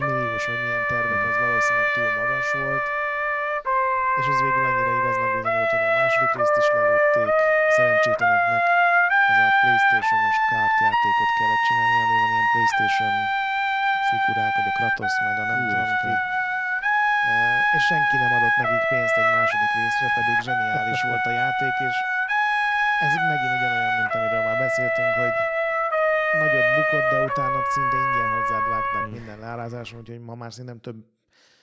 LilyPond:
\new Staff \with { instrumentName = "trumpet" } { \time 4/4 \tempo 4 = 66 d''1 | c''2 e''4 d''4 | dis''4 f''4 g''4 a''4 | ais''2 g''2~ |
g''8 fis''2 gis''4.~ | gis''8 e''4 gis''4 fis''4.~ | fis''8 gis''4 fis''4 e''4.~ | e''8 dis''4. cis''2 | }